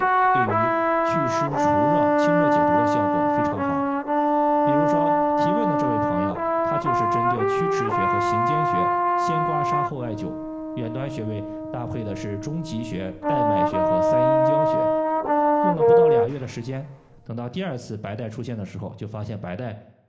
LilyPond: \new Staff \with { instrumentName = "trombone" } { \time 4/4 \tempo 4 = 118 fis'4 e'2 d'4~ | d'2. cis'4 | d'1~ | d'8 e'4 f'4 g'4 f'8~ |
f'2.~ f'8 dis'8~ | dis'1~ | dis'2 d'4 dis'4~ | dis'2 d'4 ais4 | }